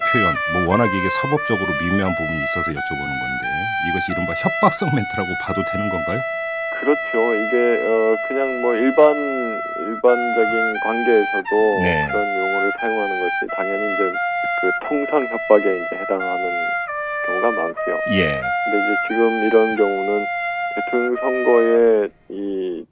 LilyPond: \new Staff \with { instrumentName = "trumpet" } { \time 4/4 \tempo 4 = 88 e''8 d''8 c''4 d''4 e''4 | fis''4 g''4 e''4 fis''4 | e''1~ | e''2~ e''8. f''4 g''16~ |
g''8. a''4 f''4 g''4 e''16~ | e''8. f''4 e''2 f''16~ | f''8. d''4~ d''16 dis''4 f''4 | g''4 f''2 dis''4 | }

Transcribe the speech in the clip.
표현, 뭐 워낙 이게 사법적으로 미묘한 부분이 있어서 여쭤보는 건데 이것이 이른바 협박성 멘트라고 봐도 되는 건가요? 그렇죠. 이게 어 그냥 뭐 일반 일반적인 관계에서도 네. 그런 용어를 사용하는 것이 당연히 이제 그 통상 협박에 이제 해당하는 경우가 많고요. 예, 근데 이제 지금 이런 경우는 대통령 선거에 이